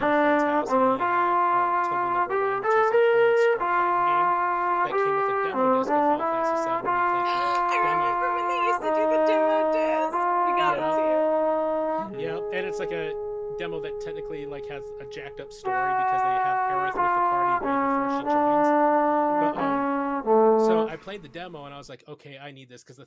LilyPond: \new Staff \with { instrumentName = "trombone" } { \time 4/4 \tempo 4 = 92 d'4 c'8 f'2 g'8 | a'8 ais'4 f'2 g'8~ | g'8 c'8 d'8 e'4 f'4.~ | f'4. dis'2 f'8~ |
f'8 dis'2 gis'4.~ | gis'1 | fis'2 f'4 cis'4 | d'2 cis'4 a4 | }